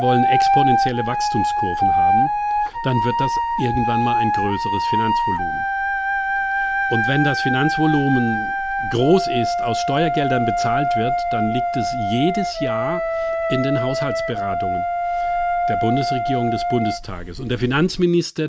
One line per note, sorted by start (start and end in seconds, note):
0.00 0.90 G5
0.91 1.79 G#5
1.79 2.23 G5
2.23 2.68 G#5
2.72 3.59 A#5
3.59 4.48 G#5
4.48 5.38 A#5
5.38 8.96 G5
8.97 12.53 F5
12.53 14.32 E5
14.33 17.01 F5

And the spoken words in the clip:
wollen exponentielle Wachstumskurven haben. Dann wird das irgendwann mal ein größeres Finanzvolumen. Und wenn das Finanzvolumen groß ist, aus Steuergeldern bezahlt wird, dann liegt es jedes Jahr in den Haushaltsberatungen der Bundesregierung des Bundestages. Und der Finanzminister,